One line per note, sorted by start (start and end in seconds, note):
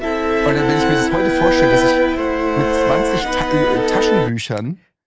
0.00 1.11 C4
0.00 3.22 E4
0.00 1.09 A4
0.00 0.54 E5
0.58 1.11 F#5
1.10 2.17 B3
1.10 2.16 B4
1.10 2.18 G5
2.16 3.23 A3
2.16 3.23 C5
2.16 4.29 F#5
3.22 4.29 B3
3.22 4.29 D#4
3.22 3.76 B4
3.76 4.29 A4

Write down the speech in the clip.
Und dann, wenn ich mir das heute vorstelle, dass ich mit 20 Ta äh, Taschenbüchern